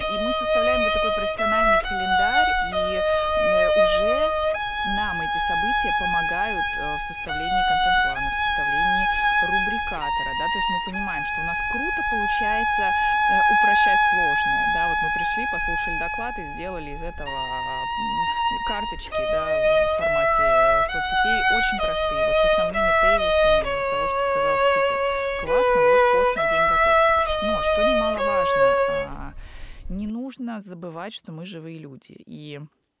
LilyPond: \new Staff \with { instrumentName = "violin" } { \time 4/4 \tempo 4 = 66 dis''4. e''8 fis''4 dis''4~ | dis''4 gis''2. | fis''4 gis''2 ais''4 | gis''1~ |
gis''2. ais''4~ | ais''4 dis''4 e''4 fis''4 | dis''4 e''8 dis''8 cis''2 | b'4 e''4 dis''4 cis''4 | }